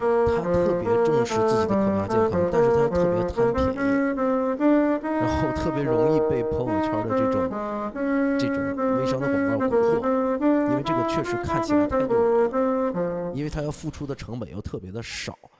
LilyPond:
\new Staff \with { instrumentName = "bassoon" } { \time 4/4 \tempo 4 = 144 ais4 f4 ais4 a4 | g4 a8 f8 ais4 f4 | ais8 c'8 cis'4 c'4 d'4 | dis'2 dis2 |
dis'4 c'4 gis4 cis'4~ | cis'4 c'4 cis'4 c'16 ais8. | c'4 d'4 e'4 f'8 e'8 | d'8 c'8 ais4 c'4 f4 | }